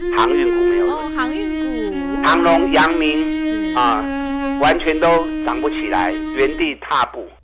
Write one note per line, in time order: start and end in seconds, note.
0.00 0.95 F4
0.97 1.91 D#4
1.91 2.86 C#4
2.86 3.81 D#4
3.81 4.76 C#4
4.80 6.68 D#4